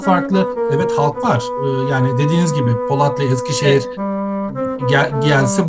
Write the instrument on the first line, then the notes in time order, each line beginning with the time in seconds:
bassoon
0.00 C#4
0.31 B3
0.54 A#3
1.13 B3
3.95 G3
4.54 C4
4.78 B3
5.10 A3
5.37 G3